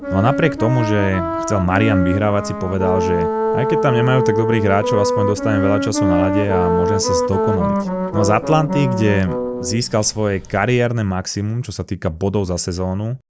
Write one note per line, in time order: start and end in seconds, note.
0.00 0.55 C#4
0.57 1.11 D#4
1.11 1.65 E4
1.65 2.20 C#4
2.22 2.77 G#3
2.77 4.79 A3
4.79 5.34 B3
5.36 5.91 C#4
5.92 6.47 D4
6.47 7.01 A3
7.01 7.29 B3
7.30 7.57 A3
7.57 7.84 G3
7.84 8.11 F#3
8.11 8.38 E3
8.40 8.67 C#3
8.67 9.22 F#3
9.22 9.77 B2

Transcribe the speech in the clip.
No a napriek tomu, že chcel Marian vyhrávať, si povedal, že aj keď tam nemajú tak dobrých hráčov, aspoň dostanem veľa času na lade a môžem sa zdokonaliť. No a z Atlanty, kde získal svoje kariérne maximum, čo sa týka bodov za sezónu,